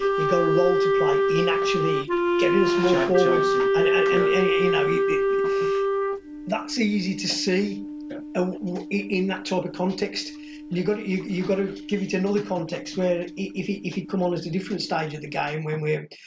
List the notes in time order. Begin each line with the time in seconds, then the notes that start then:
0.00 G4
2.07 F4
3.11 G4
6.18 D4